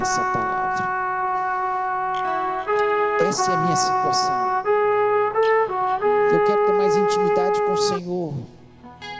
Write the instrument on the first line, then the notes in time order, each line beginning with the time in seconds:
trombone
0.00 F#4
2.66 G#4
3.37 F#4
4.65 G#4
5.34 A4
5.68 F#4
6.00 G#4